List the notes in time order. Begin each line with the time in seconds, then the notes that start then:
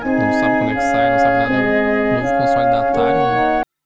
0.00 C4 D#4 G#4 G#5
0.73 C#4 F5
1.47 G#3 C4 D#5
2.19 C#4 F5
2.93 A#3 C#5 F#5
3.27 D#4